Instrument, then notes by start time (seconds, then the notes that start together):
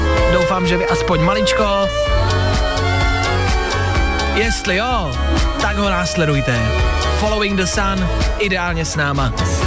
violin
0.03 C5
0.54 A#4
1.11 C5
1.67 D5
2.27 D#5
2.82 F5
3.37 G5
5.04 D#5